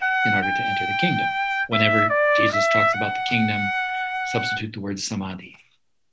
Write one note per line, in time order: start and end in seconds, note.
0.00 0.42 F#5
0.42 1.69 G5
1.71 2.09 E5
2.09 2.51 D5
2.52 2.93 E5
2.93 4.62 F#5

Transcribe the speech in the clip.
in order to enter the kingdom. Whenever Jesus talks about the kingdom, substitute the word samadhi.